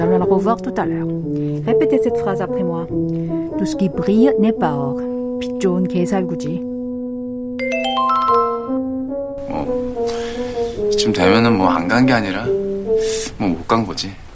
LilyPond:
\new Staff \with { instrumentName = "tuba" } { \time 4/4 \tempo 4 = 145 a8 g8 fis4 e4 d4 | a4 ais4 b4 e4 | e'8 dis'8 cis'8 b8 a4 b4~ | b1~ |
b1 | ais4 c'4 cis'4~ cis'16 b8. | ais4 b8 ais8 gis4 ais4 | c'4 cis'4 g4 a4 | }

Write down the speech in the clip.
allons la revoir tout à l'heure. Répétez cette phrase après moi. Tout ce qui brille n'est pas or. 빚 좋은 개살구지. 뭐 이쯤 되면은 뭐안간게 아니라 뭐못간 거지.